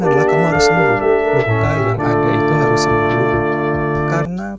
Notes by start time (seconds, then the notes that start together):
0.00 A#3 D4 G4 D5
0.28 E5
0.50 A3 A4 F5
0.75 G3 A#4
1.00 A3 G4 E5
1.23 A#4
1.45 A2 C#4 A4
1.75 G4
1.96 D3 A3 F4 D5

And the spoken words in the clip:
adalah kamu harus sembuh luka yang ada itu harus sembuh dulu. Karena